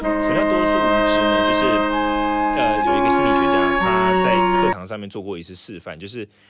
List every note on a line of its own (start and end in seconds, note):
0.00 2.85 G#3
0.00 2.83 D#4
0.00 2.85 C5
0.00 1.90 D#5
1.90 3.80 G#5
2.83 3.79 C#4
2.83 3.79 F4
2.83 4.73 C#5
3.79 4.73 F#3
3.79 4.29 F#4
3.79 4.73 A#5
4.29 4.73 F4